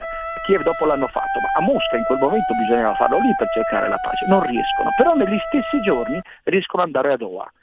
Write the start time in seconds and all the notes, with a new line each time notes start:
0.00 E5
1.13 G5
1.71 E5
2.25 F#5
2.83 G5
3.39 E5
3.95 F#5
4.54 G5
5.08 E5